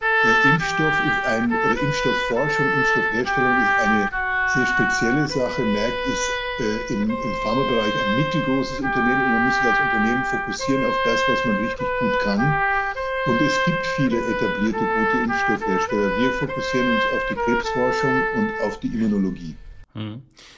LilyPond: \new Staff \with { instrumentName = "oboe" } { \time 4/4 \tempo 4 = 102 a'4 g'4. a'8 b'4 | a'4. g'4. fis'4~ | fis'4 b'2. | c''2. g'4~ |
g'2 c''2 | b'4 g'4 c''2 | b'4 a'4 g'8 a'8 b'4 | c''4. ais'8 a'2 | }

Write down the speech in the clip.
äh, Impfstoff ist ein, oder Impfstoffforschung, Impfstoffherstellung ist eine sehr spezielle Sache. Merck ist im, im Pharmabereich ein mittelgroßes Unternehmen und man muss sich als Unternehmen fokussieren auf das, was man richtig gut kann. Und es gibt viele etablierte gute Impfstoffhersteller. Wir fokussieren uns auf die Krebsforschung und auf die Immunologie. Hm.